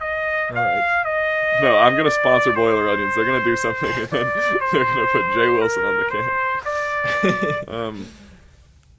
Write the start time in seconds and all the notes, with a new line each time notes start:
0.00 D#5
0.55 F5
1.04 D#5
2.05 D5
2.55 C5
4.11 D5
4.60 C5
5.60 A#4
6.10 C5
6.65 D5